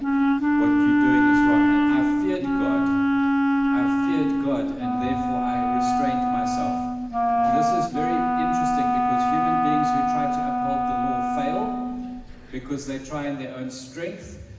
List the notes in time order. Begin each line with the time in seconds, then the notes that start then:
0.00 C#4
0.39 D4
2.41 C#4
4.75 B3
7.10 A#3
7.90 B3